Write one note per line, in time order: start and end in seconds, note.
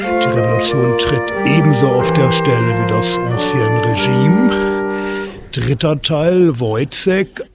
0.00 0.64 A3
0.00 1.30 F4
0.00 0.67 C5
0.00 0.33 F5
0.34 0.67 D#5
0.64 1.30 A#3
0.64 3.31 A#4
0.64 1.99 D5
1.30 2.00 G3
1.30 2.62 G4
1.99 2.67 E3
1.99 3.30 C5
2.64 3.29 F3
2.64 3.30 F4
3.29 3.95 F#3
3.29 5.29 D4
3.29 3.97 A4
3.29 3.96 D5
3.96 5.27 G3
3.96 5.30 G4
3.96 5.30 A#4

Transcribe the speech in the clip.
Die Revolution tritt ebenso auf der Stelle wie das Ancien Regime. Dritter Teil, Wojcek.